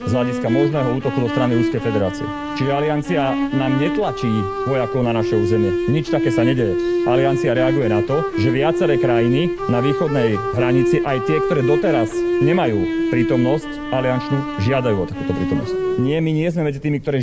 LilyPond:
\new Staff \with { instrumentName = "viola" } { \time 4/4 \tempo 4 = 119 b4 e'8 d'8 cis'8 d'8 e'8 cis'8 | d'2 cis'4 d'4 | g'2 f'2 | e'4 f'2 e'8 f'8 |
g'8 e'8 f'2 g'4 | a'8 g'8 f'4 g'4 f'8 e'8 | f'4 e'2 d'4~ | d'2 cis'4 fis'4 | }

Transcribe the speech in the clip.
z hľadiska možného útoku zo strany Ruskej federácie. Čiže aliancia nám netlačí vojakov na naše územie. Nič také sa nedeje. Aliancia reaguje na to, že viaceré krajiny na východnej hranici, aj tie, ktoré doteraz nemajú prítomnosť aliančnú, žiadajú o takúto prítomnosť. Nie, my nie sme medzi tými, ktorí